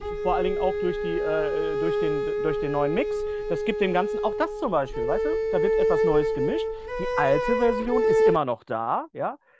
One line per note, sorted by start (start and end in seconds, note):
0.00 4.92 G#4
4.92 6.87 A4
6.87 7.86 B4
7.87 8.36 A4